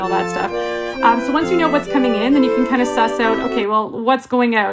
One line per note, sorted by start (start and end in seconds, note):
0.00 0.45 F3
0.00 0.95 F4
0.00 0.49 A4
0.00 0.48 A5
0.48 0.93 A#3
0.48 0.95 D5
0.48 1.38 G5
0.93 1.39 C4
0.93 1.39 E4
0.93 1.16 C5
1.16 1.37 B4
1.37 1.84 F3
1.37 1.85 C4
1.37 1.83 A4
1.37 1.62 F5
1.62 1.85 E5
1.84 2.30 G3
1.84 2.32 G4
1.84 2.30 B4
1.84 2.30 D5
2.30 2.77 A3
2.30 2.77 E4
2.30 2.76 A4
2.30 2.75 C5
2.77 3.22 B3
2.77 3.21 D4
2.77 3.45 G4
2.77 3.19 D5
3.19 3.63 C4
3.19 3.44 E4
3.19 3.63 E5
3.45 3.63 F#4
3.45 3.63 A4